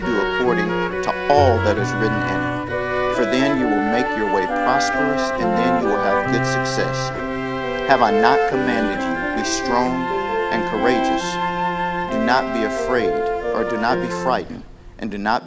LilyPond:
<<
  \new Staff \with { instrumentName = "flute" } { \time 4/4 \tempo 4 = 134 cis''1 | b'2 d''4 e''4 | fis''4 a''4 f''4 e''4 | f''4 d''4 e''2~ |
e''2 f''4 g''4~ | g''2 a''2 | g''4 a''2 e''4~ | e''4 f''4 d''4 c''4 | }
  \new Staff \with { instrumentName = "oboe" } { \time 4/4 ais'4 gis'8 ais'8 b'4 ais'4 | fis'2 b'4. a'8~ | a'2 g'2 | a'4 g'2. |
c''2. b'4 | c''1~ | c''1~ | c''2~ c''8 ais'4 a'8 | }
  \new Staff \with { instrumentName = "cello" } { \time 4/4 fis'4 gis'4 fis'4. e'8 | d'2 fis'4 e'4 | d'2. c'4~ | c'4 b4 c'2 |
g'2 a'4 d'4 | e'8 f'8 g'4 f'2 | e'4 f'2 g'4~ | g'4 f'2. | }
  \new Staff \with { instrumentName = "tuba" } { \time 4/4 fis4 f4 fis4 fis,4 | b,2 b4 cis'4 | d'2 b4 c'4 | f4 g4 c2 |
c'4 b4 a4 g4 | c'8 d'8 e'8 c'8 f8 g8 a8 f8 | c'4 f2 c'4~ | c'8 ais8 a4 ais4 f4 | }
>>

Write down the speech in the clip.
do according to all that is written in it. For then you will make your way prosperous, and then you will have good success. Have I not commanded you? Be strong and courageous. Do not be afraid, or do not be frightened, and do not